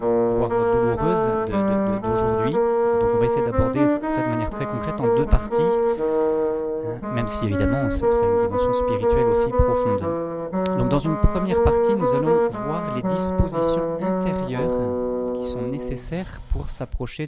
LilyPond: \new Staff \with { instrumentName = "bassoon" } { \time 4/4 \tempo 4 = 120 ais,4 ais4 a4 g4 | a4 ais2 c'8 d'8 | dis'4 gis4 ais8 gis8 ais4 | dis2 gis4 cis'4 |
ais4 b4 ais4 b4 | e4 fis4 gis4 ais4 | b8 ais8 gis4 fis4 e4 | fis4 b,2. | }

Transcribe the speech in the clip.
voire douloureuses d'aujourd'hui. donc on va essayer d'aborder ça de manière très concrète en deux parties. Hein, même si évidemment ça, a une dimension spirituelle aussi profonde. Donc dans une première partie, nous allons voir les dispositions intérieures qui sont nécessaires pour s'approcher